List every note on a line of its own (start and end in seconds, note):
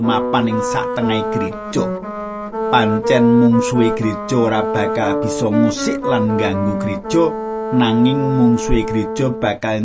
0.02 0.48 B2
0.48 0.98 B3
1.00 1.49 A3
1.49 1.74 G#3
1.74 1.99 F#3
2.01 2.51 G#3
2.51 3.01 A3
3.01 3.50 A#3
3.50 3.72 B3
3.72 3.97 A3
4.00 4.50 G#3
4.51 4.99 A3
4.99 5.49 D3
5.50 5.74 D4
5.74 5.99 C#4
6.01 6.26 B3
6.26 6.50 A3
6.50 7.00 G3
7.02 9.50 A3